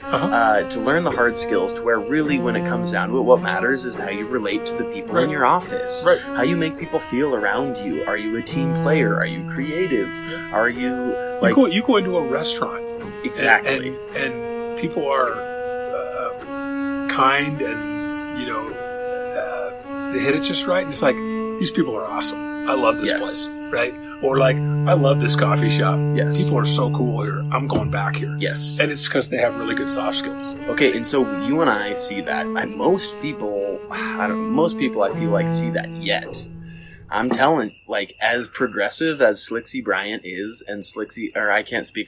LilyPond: \new Staff \with { instrumentName = "double bass" } { \time 4/4 \tempo 4 = 53 cis'8 c'8 ais4 f4 fis8 gis8 | ais8 fis8 b8 cis'8 dis'8 b8 e'8 e8~ | e8 e'4 b4 ais4 gis8~ | gis8 ais4 b4 cis'4 d'8~ |
d'8 b4 cis'4 a4 d'8~ | d'4. d2~ d8~ | d2 cis'4 d'8 cis'8 | b8 a8 gis4 a4 e4 | }